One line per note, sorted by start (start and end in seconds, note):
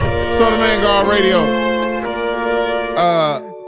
0.00 0.99 A#3
0.00 3.04 F4
0.00 1.02 A#4
0.00 1.01 D5
1.01 2.03 A3
1.01 2.03 C5
1.01 2.04 C5
2.03 3.04 A#3
2.03 3.04 A#4
2.03 3.04 D5